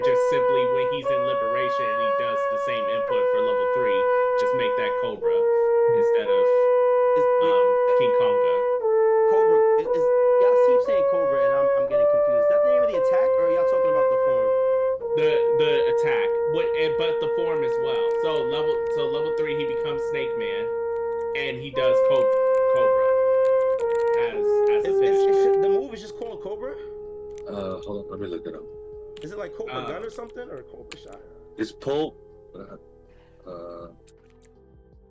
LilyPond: \new Staff \with { instrumentName = "horn" } { \time 4/4 \tempo 4 = 58 b'4 cis''2 b'4~ | b'4 ais'4 b'2~ | b'8 a'4 b'4 cis''4 d''8~ | d''8 c''2 ais'4.~ |
ais'1~ | ais'4 c''2 ais'8 gis'8 | g'4 gis'2.~ | gis'1 | }